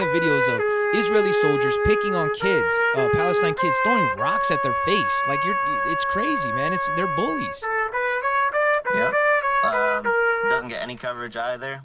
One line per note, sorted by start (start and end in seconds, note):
0.00 0.58 B4
0.58 2.38 G#4
2.40 2.96 A#4
2.96 3.56 G#4
3.57 4.17 C5
4.17 7.61 C#5
7.61 7.91 A4
7.92 8.21 B4
8.21 8.51 C#5
8.52 8.82 D5
8.85 9.11 B4
9.11 9.41 D5
9.41 9.71 C#5
9.72 10.02 B4
10.04 10.64 A#4